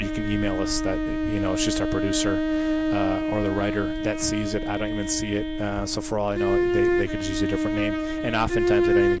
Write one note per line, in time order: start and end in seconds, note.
0.00 6.35 D#4
6.35 7.06 F4
7.06 8.47 D#4
8.48 9.18 F4